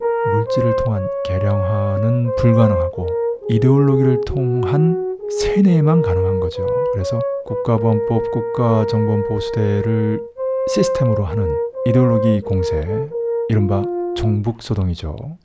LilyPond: \new Staff \with { instrumentName = "horn" } { \time 4/4 \tempo 4 = 133 ais'4 c''4 cis''2~ | cis''4 c''4. ais'4 gis'8~ | gis'4. fis'2 gis'8~ | gis'8 ais'2 b'4 cis''8~ |
cis''8 b'8 ais'2.~ | ais'2. c''4~ | c''4 ais'4 c''4. ais'8~ | ais'8 a'8 ais'4 f'2 | }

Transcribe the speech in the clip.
물질을 통한 개량화는 불가능하고 이데올로기를 통한 세뇌만 가능한 거죠. 그래서 국가보안법, 국가정보보수대를 시스템으로 하는 이데올로기 공세, 이른바 정북소동이죠.